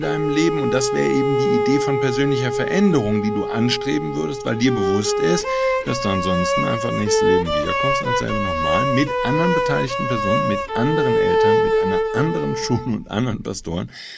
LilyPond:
\new Staff \with { instrumentName = "violin" } { \time 4/4 \tempo 4 = 149 gis'1~ | gis'1~ | gis'2.~ gis'8 g'8~ | g'8 gis'4 c''4 cis''4.~ |
cis''4. a'4 d''8 cis''4 | b'8 cis''2 b'4.~ | b'8 cis''2 a'4.~ | a'1 | }